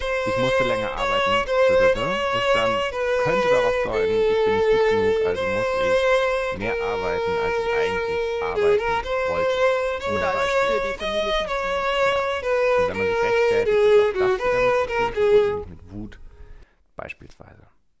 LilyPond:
\new Staff \with { instrumentName = "violin" } { \time 4/4 \tempo 4 = 123 c''2 cis''4 c''4 | cis''2 b'2 | a'2. c''4~ | c''4. ais'2~ ais'8~ |
ais'4. gis'8 ais'8 c''4.~ | c''8 cis''2 dis''4 cis''8~ | cis''4. b'4 ais'4. | gis'4 fis'8 b'4 ais'8 gis'4 | }